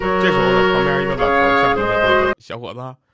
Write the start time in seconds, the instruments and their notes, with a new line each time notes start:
0.00 bassoon F#3, clarinet F#4, oboe A#4, flute C#5
1.14 bassoon C#3, clarinet G#4, oboe C#5, flute F5
1.76 bassoon G#3, oboe C5, flute D#5
2.03 clarinet F#4